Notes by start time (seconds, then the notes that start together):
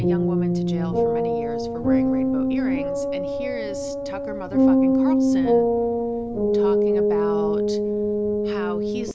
0.00 F3
0.92 A#3
1.83 C4
2.73 C#4
4.53 C4
5.44 A#3
6.35 G#3